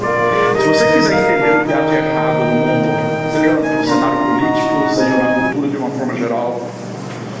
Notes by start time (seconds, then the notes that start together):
0.00 A#3 F4 A#4 D5
0.30 G#3
0.54 G3 D#4 D#5
0.85 D#3
1.10 A#3 F5
1.39 D4
1.65 D#3 D#4 G5
3.32 D#4
3.61 G#5
3.85 D4 F4 A#5
4.41 D#4 F#4 D#5
4.96 C4 D#4 G#5